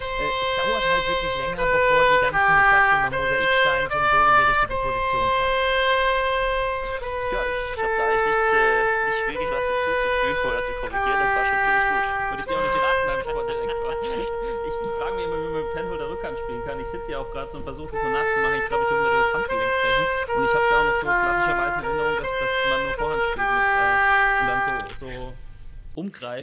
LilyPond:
\new Staff \with { instrumentName = "oboe" } { \time 4/4 \tempo 4 = 77 c''2 b'4 g'4 | c''4 d''4 c''2~ | c''4 b'4 a'2 | b'2 g'2 |
c''4 ais'2.~ | ais'2. a'4 | ais'4 c''4 ais'4 f'4 | ais'8 c''4 ais'8 g'2 | }